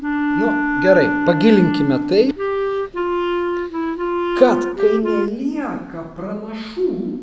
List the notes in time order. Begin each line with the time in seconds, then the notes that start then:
0.00 D4
2.36 G4
2.93 F4
3.70 E4
3.96 F4
4.76 G4
5.02 F4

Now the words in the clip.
Nu, gerai, pagilinkime tai. kad kai nelieka pranašų,